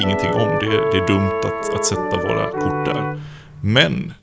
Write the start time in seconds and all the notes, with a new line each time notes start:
0.00 B3 D4 G#4 E5
0.36 D5
0.64 A3 E4 A4 C#5
1.60 G#3
1.92 F#3 D4 D5
2.25 E4
2.52 D3 F#4 B4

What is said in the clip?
ingenting om. Det, det är dumt att, att sätta våra kort där. Men